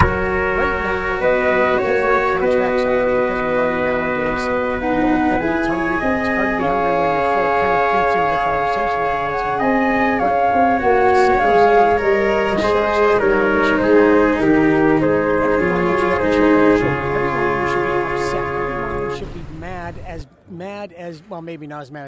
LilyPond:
<<
  \new Staff \with { instrumentName = "flute" } { \time 4/4 \tempo 4 = 100 cis''2 dis''4 cis''4 | dis''1 | fis''4 gis''2 f''4~ | f''2.~ f''8 fis''8 |
gis''4 f''4 fis''4 f''4 | dis''2 cis''4 c''4 | ais'4 c''4 cis''4 c''4 | cis''1 | }
  \new Staff \with { instrumentName = "trumpet" } { \time 4/4 ais'2 b'4 cis''4 | b'1~ | b'4. cis''8 dis''4 cis''4~ | cis''1 |
dis''4 cis''2.~ | cis''4 c''4 ais'4 gis'4 | g'4 gis'2.~ | gis'1 | }
  \new Staff \with { instrumentName = "cello" } { \time 4/4 fis'1~ | fis'1 | dis'4 gis'2.~ | gis'1~ |
gis'2 fis'4 gis'4 | ais'4 gis'4 dis'2~ | dis'2 f'4 dis'4 | f'1 | }
  \new Staff \with { instrumentName = "tuba" } { \time 4/4 fis2 b4 ais4 | b1~ | b4 e'4 c'4 cis'4~ | cis'1 |
c'4 cis'8 c'8 ais4 gis4 | g4 gis4 g4 gis4 | dis4 gis4 f8 fis8 gis4 | cis1 | }
>>